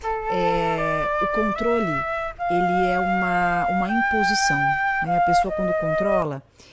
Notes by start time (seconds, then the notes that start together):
0.02 A4
0.77 D5
1.55 E5
2.38 F5
3.88 G5
5.05 F5
5.47 D#5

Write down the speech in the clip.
É, o controle ele é uma, uma imposição. Né? A pessoa, quando controla,